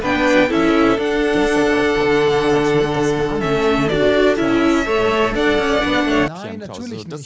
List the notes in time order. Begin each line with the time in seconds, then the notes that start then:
0.00 B3 D4 B4 G5
0.48 C#4 E4 A4 E5
0.98 D4 F#5
1.96 D3
3.40 A3 C#4 E5
3.87 D4 F#4 D5
4.36 C#4 E4 E5
4.85 A3 A4 C#5
5.34 D4 D5 F#5
5.58 C#4
5.80 B3 D4
6.04 A3 C#5